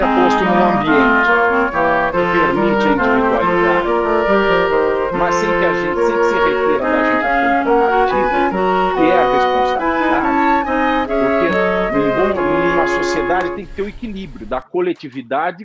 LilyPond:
<<
  \new Staff \with { instrumentName = "flute" } { \time 4/4 \tempo 4 = 141 gis'4 dis''2 cis''4~ | cis''4 c''4 ais'4 c''4~ | c''4 d''2 c''4~ | c''2 cis''2 |
dis''4 f''4 fis''4 gis''4 | ais''4 fis''2 gis''4 | a''4 gis''4 e''4 dis''4~ | dis''4 cis''2. | }
  \new Staff \with { instrumentName = "oboe" } { \time 4/4 dis'2 f'2 | g'4 a'4 ais'4 f'8 g'8 | a'4 ais'2. | a'2 ais'2 |
gis'2 ais'4 b'4 | ais'4 dis''2 b'4 | cis''4 dis''4 cis''2 | c''4 gis'2. | }
  \new Staff \with { instrumentName = "clarinet" } { \time 4/4 c'4 ais4 c'4 ais8 c'8 | ais4 f'4. dis'16 d'16 c'4 | f'2 g'2 | f'2. fis'4 |
dis'4 cis'4. fis'4 f'8 | fis'2. e'4~ | e'4 dis'4 gis'4 a'4 | gis'8 fis'8 f'2. | }
  \new Staff \with { instrumentName = "bassoon" } { \time 4/4 gis4 g4 a4 ais4 | e4 f4 g4 a4 | f4 ais8 a8 g8 f8 dis4 | f2 ais2 |
c'4 cis'4 ais4 b8 cis'8 | fis4 b2 e'8 dis'8 | cis'4 c'4 cis'4 fis4 | gis4 cis2. | }
>>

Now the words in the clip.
é posto num ambiente que permite a individualidade, mas sem que a gente, sem que se requeira da gente a contrapartida, que é a responsabilidade, porque num bom, numa sociedade tem que ter o equilíbrio da coletividade